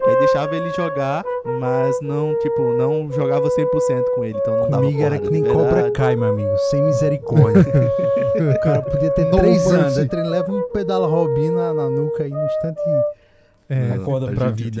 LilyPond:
\new Staff \with { instrumentName = "horn" } { \time 4/4 \tempo 4 = 146 c''4 cis''2 b'8 ais'8 | b'4 ais'2~ ais'8 b'8~ | b'2~ b'8 cis''4 b'8 | a'8 gis'2 a'8 b'8 cis''8~ |
cis''4. ais'4 cis''4.~ | cis''8 dis''4 cis''2~ cis''8~ | cis''8 dis''8 cis''8 b'8 ais'2~ | ais'2 dis''4 d''4 | }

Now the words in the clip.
Que aí deixava ele jogar, mas não, tipo, não jogava 100% com ele, então não dava Comigo era que nem cobra cai, meu amigo. Sem misericórdia. o cara podia ter No três anos. Ele leva um pedala Robin na, na nuca aí no instante. É, Acorda a pra gente vida.